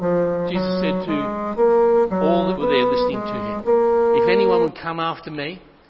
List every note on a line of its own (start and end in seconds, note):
0.00 0.52 F3
0.53 1.04 F#3
1.06 1.56 G#3
1.56 2.07 A#3
2.09 2.59 F#3
2.59 3.10 B3
3.10 3.62 G#3
3.64 4.68 A#3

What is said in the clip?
Jesus said to all that were there listening to him, If anyone would come after me,